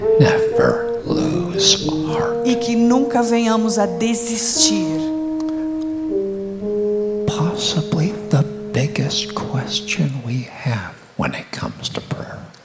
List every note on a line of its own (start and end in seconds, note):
0.00 0.51 A3
0.51 1.03 A#3
1.06 1.31 D#3
1.31 1.52 F3
1.52 1.78 G3
1.82 2.07 D#3
2.07 4.53 A#3
4.55 6.09 D#4
6.09 6.59 G3
6.59 10.09 G#3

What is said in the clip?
never lose heart. e que nunca venhamos a desistir. Possibly the biggest question we have when it comes to prayer